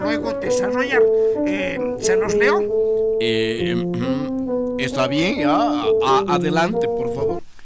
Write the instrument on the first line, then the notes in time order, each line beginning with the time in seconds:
tuba
0.00 D4
0.22 C#4
0.45 B3
0.92 A3
1.35 D4
1.56 C#4
1.75 B3
2.02 A3
2.26 G#3
2.68 A3
3.59 F3
4.01 C4
4.46 B3
4.91 C#4
5.36 D4
5.83 A3
6.07 G3
6.27 F3
6.72 A#3
7.18 A3
7.28 F4